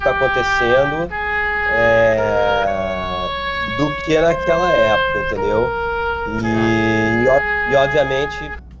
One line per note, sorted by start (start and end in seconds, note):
0.00 1.05 G4
1.10 2.16 G#4
2.16 2.66 A#4
2.66 4.27 C#5
4.28 5.35 C5
5.36 6.42 A#4
6.42 8.57 G#4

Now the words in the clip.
está acontecendo é, do que naquela época, entendeu? E, e, e obviamente